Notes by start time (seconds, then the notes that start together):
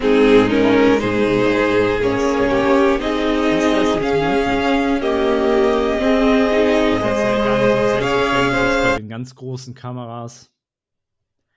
0.00 G#3 C4 D#4 G#4
0.49 C#4 A#4
0.98 D#4 G#4 C5
1.99 A#3 C#4 C#5
2.50 G4
2.99 C4 D#4 G#4 D#5
4.00 C#4 F5
5.00 A#3 G4 D#5
5.98 C4 G#4
6.51 D#4
6.99 G#3 G#4 C5
7.98 C#4 C#5 F5
8.51 C5